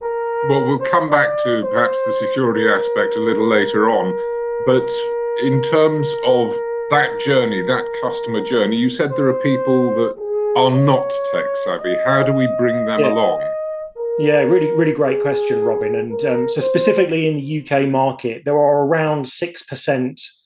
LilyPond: \new Staff \with { instrumentName = "horn" } { \time 4/4 \tempo 4 = 112 ais'4. c''8 d''4 c''4~ | c''8 ais'2.~ ais'8~ | ais'1~ | ais'1~ |
ais'4 c''2 gis'4 | cis''2 dis''2~ | dis''2 ais'2 | gis'2 ais'4 c''4 | }